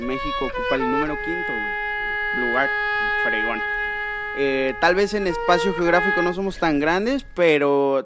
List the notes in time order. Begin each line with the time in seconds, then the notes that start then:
0.00 C#5
0.53 B4
0.79 A4
1.06 G#4
5.28 A#4
5.83 G#4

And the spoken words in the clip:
México ocupa el número quinto, güey, lugar fregón. Eh, tal vez en espacio geográfico no somos tan grandes, pero